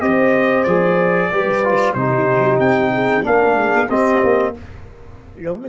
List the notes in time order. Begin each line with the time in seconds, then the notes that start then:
0.00 C4 G4 C5 D#5
0.63 F3 G#4 D5
1.31 G3 G4 B4
1.64 F4
1.93 C3 D#4 G4 C5
2.59 C4 G5
2.92 G#4
3.23 A#3 D4 A#4 F5
3.56 G#4
3.89 C4 G4 D#5
4.23 A#3